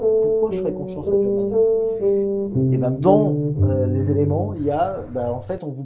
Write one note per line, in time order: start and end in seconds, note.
0.00 0.49 A3
0.49 1.00 F#3
1.05 1.51 G3
1.51 2.00 A3
2.00 2.51 G3
2.54 3.03 C3
3.03 3.54 D3
3.57 4.58 G2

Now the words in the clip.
pourquoi je ferais confiance à Jobmania. Et eh ben, dans euh, les éléments, il y a, ben, en fait, on vous